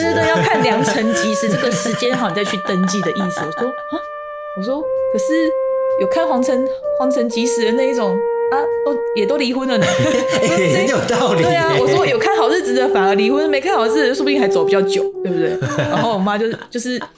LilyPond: \new Staff \with { instrumentName = "horn" } { \time 4/4 \tempo 4 = 119 a'2 cis''4 d''4~ | d''1~ | d''4. c''2~ c''8~ | c''4. d''4 ais'4.~ |
ais'2. c''4~ | c''2 b'4 g'4 | a'4 g'2 a'4 | g'2 fis'4 d'4 | }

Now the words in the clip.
对对对，要看良辰吉时，这个时间好，你再去登记的意思。我说啊，我说可是有看黄城黄辰吉时的那一种啊，都也都离婚了呢。哎、很有道理。对啊，我说有看好日子的反而离婚，没看好日子的说不定还走比较久，对不对？然后我妈就就是